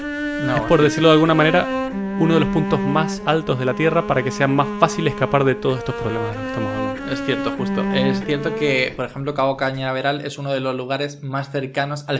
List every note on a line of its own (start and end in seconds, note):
0.00 0.62 D4
0.62 1.25 D#4
1.28 1.91 C4
1.91 3.17 G3
3.17 5.69 G#3
5.70 6.33 A#3
6.33 6.96 C4
6.98 7.58 C#4
7.58 8.21 G3
8.23 8.87 A3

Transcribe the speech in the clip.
No, es por decirlo de alguna manera, uno de los puntos más altos de la Tierra para que sea más fácil escapar de todos estos problemas de los que estamos hablando. Es cierto, justo. Es cierto que, por ejemplo, Cabo Cañaveral es uno de los lugares más cercanos al